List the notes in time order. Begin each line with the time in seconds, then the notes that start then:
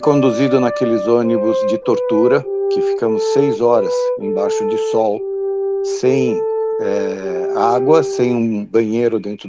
0.00 D5
1.21 C5
1.82 B4
2.43 G4
3.00 A4
3.61 B4
4.19 A4
5.15 G4
6.02 A4
7.20 G4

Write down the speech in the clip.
conduzido naqueles ônibus de tortura, que ficamos seis horas embaixo de sol, sem é, água, sem um banheiro dentro